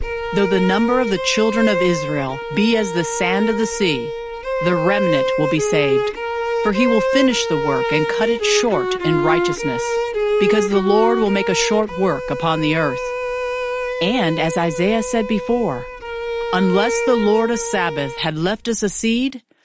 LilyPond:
\new Staff \with { instrumentName = "violin" } { \time 4/4 \tempo 4 = 105 ais'2 c''2 | ais'2.~ ais'8. c''16~ | c''4.~ c''16 gis'4 ais'4 c''16~ | c''8. ais'2 gis'8 fis'8 f'16~ |
f'8. ais'4 gis'4 fis'4 ais'16~ | ais'8. b'2.~ b'16~ | b'1 | ais'1 | }